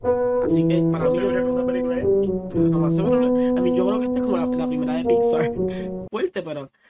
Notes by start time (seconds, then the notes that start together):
0.04 B3
0.47 E3
1.01 B3
2.02 G3
2.26 F#3
2.54 E3
3.03 B3
5.04 A#3
5.56 F#3